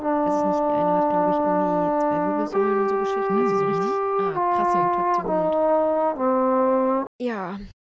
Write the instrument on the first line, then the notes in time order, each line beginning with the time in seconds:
trombone
0.00 D4
2.52 G4
4.34 F4
5.26 D#4
6.15 C4